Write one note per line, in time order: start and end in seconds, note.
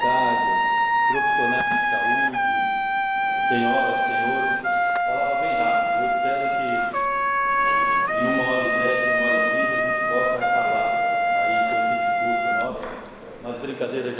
0.00 1.14 A#5
1.14 2.29 G#5
2.32 4.63 G5
4.63 6.93 F5
6.93 8.07 C#5
8.07 10.37 D#5
10.40 12.71 F5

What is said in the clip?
casas, profissionais de saúde, senhoras, senhores. Falava bem rápido, eu espero que em uma hora e dez, uma hora e quinze, a gente possa acabar aí com esse discurso nosso. Mas brincadeiras